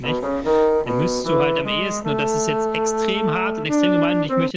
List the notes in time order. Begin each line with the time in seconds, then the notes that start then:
0.03 B2
0.21 C#3
0.43 D#3
0.84 B2
1.23 E3
1.63 G#3
2.03 A3
3.67 D4
4.28 C4